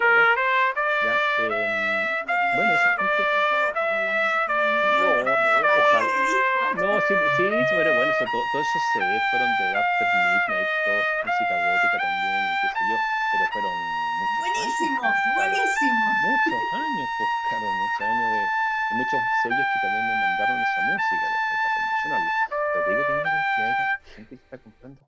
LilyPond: \new Staff \with { instrumentName = "trumpet" } { \time 4/4 \tempo 4 = 80 ais'8 c''8 d''4 e''4 f''4 | d''4 e''4 d''4 e''8 d''8 | c''4 d''4 dis''4 ais''4 | g''4 f''4 dis''4 f''4 |
g''4 a''4 ais''2 | g''4 a''4 ais''2 | a''2 g''2 | a''2 d''4 g''4 | }